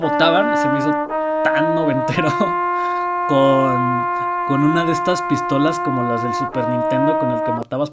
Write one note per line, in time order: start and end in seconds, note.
0.01 1.09 D4
1.09 2.15 D#4
2.15 6.52 F4
6.52 7.61 D#4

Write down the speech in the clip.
votaban? Se me hizo tan noventero con, con una de estas pistolas como las del Super Nintendo con el que matabas